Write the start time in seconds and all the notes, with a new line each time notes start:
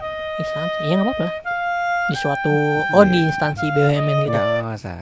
0.00 D#5
1.44 F5
2.13 G5
3.56 F5
3.94 D#5
4.26 D5